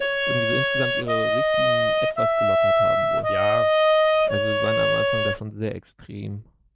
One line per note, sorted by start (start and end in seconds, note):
0.00 1.06 C#5
1.06 2.13 D#5
2.15 3.22 E5
3.22 4.29 D#5
4.29 5.36 C#5